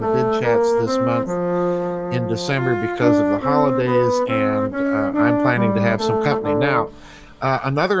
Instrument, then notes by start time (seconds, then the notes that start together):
bassoon
0.00 A3
0.42 A#3
0.85 C4
1.25 F3
2.56 F4
2.99 D4
3.41 C4
3.85 B3
4.27 C4
4.70 C#4
5.12 D4
5.55 G3
5.97 A3
6.42 D3